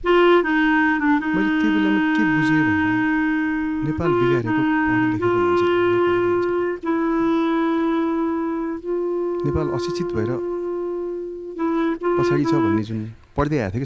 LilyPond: \new Staff \with { instrumentName = "clarinet" } { \time 4/4 \tempo 4 = 150 f'4 dis'4. d'8 dis'4~ | dis'1~ | dis'2 f'4 dis'4~ | dis'4 f'2.~ |
f'4 e'2.~ | e'2 f'2~ | f'1~ | f'4 e'4 f'4 e'4 | }